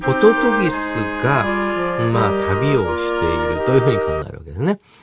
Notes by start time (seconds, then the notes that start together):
0.00 C4 D#4 G4 C5
0.35 A#3
0.71 G#3 G#4
1.39 G3 F4 D5
1.75 F3
2.10 G3 G4 A#4 D#5
2.47 G#3
2.83 A#3 F4 D5
3.53 D#3 G4 D#5